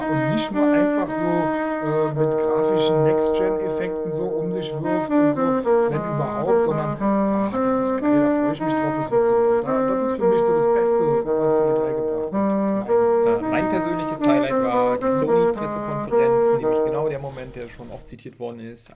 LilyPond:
\new Staff \with { instrumentName = "bassoon" } { \time 4/4 \tempo 4 = 112 dis'4 d'4 dis'2 | dis1~ | dis4 dis'8 d'8 c'8 ais8 gis4 | ais8 gis8 g4 c'4 d'4 |
dis'4 ais4 c'4 ais4~ | ais4 dis2 g4 | ais4 dis'4. d'8 c'8 b8 | c'8 ais8 gis4 ais4 dis4 | }